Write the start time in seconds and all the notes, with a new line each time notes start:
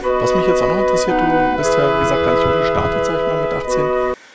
0.00 B3 F#4 B4 D#5
1.04 B2 D#4 F#5
1.56 E3 G#4 E5
3.62 B3 F#4 D#5